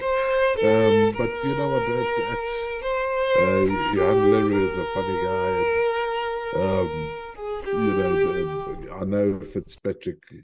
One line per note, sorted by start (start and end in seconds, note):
0.00 0.56 C5
0.56 1.12 A4
1.13 2.81 A#4
2.81 3.66 C5
3.68 3.95 A#4
3.95 4.52 G4
4.52 7.35 A#4
7.35 7.63 G#4
7.65 8.78 G4